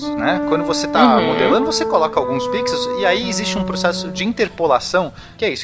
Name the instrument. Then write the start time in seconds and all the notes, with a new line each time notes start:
bassoon
0.00 D4
1.07 A3
2.12 B3
3.20 F#3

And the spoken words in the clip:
né? Quando você tá Uhum. modelando, você coloca alguns pixels e aí existe um processo de interpolação, que é isso,